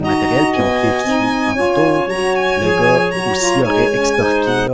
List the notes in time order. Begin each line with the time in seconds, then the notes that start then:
0.00 D#4 F#4 D#5 A#5
0.53 B3 G#5
1.05 C4 D#4
1.55 C#4 F4 C#5
2.06 F#3 F#4 A#5
2.35 G#5
2.60 F3 G#4
3.11 F#3 F#4 A#5
3.38 F4
3.63 G#3 D#4 G#5
3.92 C#4
4.17 D#4 C5
4.46 F#5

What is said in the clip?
matériel, puis n'ont rien reçu en retour. Le gars aussi aurait extorqué